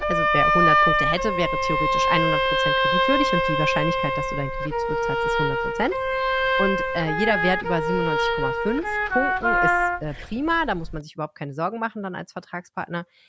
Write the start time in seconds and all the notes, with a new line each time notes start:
0.00 D5
1.16 C5
4.71 A#4
5.90 C5
7.05 G#4
7.64 A#4
8.83 G#4
9.10 F#4
9.41 F4